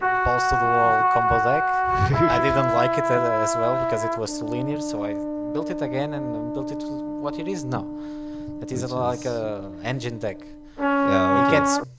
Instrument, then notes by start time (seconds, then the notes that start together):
trombone
0.01 F#4
2.13 E4
4.21 D4
10.78 C#4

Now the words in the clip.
balls to the wall combo deck. I didn't like it as well because it was too linear. So I built it again and built it to what it is now. It is Which like is- a engine deck. Yeah. Okay. It gets